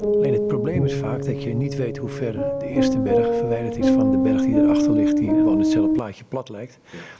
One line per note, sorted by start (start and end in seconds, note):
0.00 0.72 G#3
0.75 2.36 C#3
2.36 2.72 C#4
2.75 3.07 C4
3.07 3.79 A#3
3.80 4.52 C4
4.52 5.24 D4
5.27 5.99 D#4